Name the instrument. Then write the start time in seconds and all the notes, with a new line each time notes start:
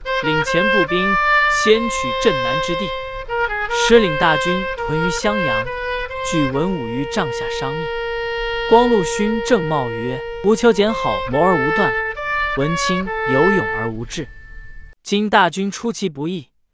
oboe
0.05 C5
0.23 A#4
0.45 C5
0.87 D5
1.73 C5
3.28 A#4
3.48 G#4
3.69 A#4
3.93 C5
4.77 A#4
5.22 C5
5.65 B4
6.09 C5
6.53 A#4
10.87 C5
11.32 A4
12.15 D5
12.59 C#5
13.06 A4